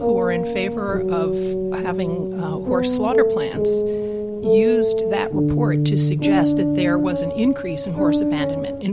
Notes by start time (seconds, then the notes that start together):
0.00 A#3
0.91 F#3
2.65 B3
3.09 A3
3.54 G#3
4.43 A3
5.30 D3
6.21 D4
7.07 C#4
7.96 D4
8.36 C#4